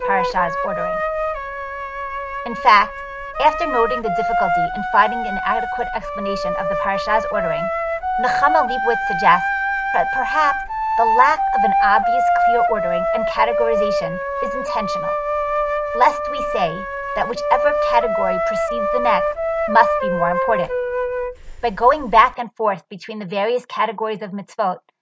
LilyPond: \new Staff \with { instrumentName = "flute" } { \time 4/4 \tempo 4 = 90 b'8 cis''8 dis''4 cis''2~ | cis''4 dis''4 f''4 fis''4~ | fis''4 d''2 e''4 | fis''4 g''2. |
a''4 g''4 f''4 e''4 | d''4 cis''4 d''2~ | d''4 cis''4 d''4 e''4 | d''4 e''8 d''8 c''4 b'4 | }